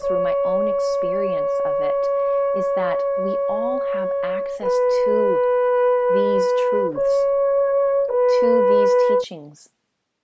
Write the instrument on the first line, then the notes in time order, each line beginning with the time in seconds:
horn
0.00 C#5
4.62 B4
6.94 C#5
8.08 B4